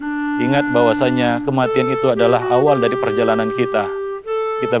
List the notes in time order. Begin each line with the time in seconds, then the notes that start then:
0.00 D4
1.61 A4
2.14 G4
2.38 F#4
2.64 G4
4.24 A4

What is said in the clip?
Ingat bahwasanya kematian itu adalah awal dari perjalanan kita. Kita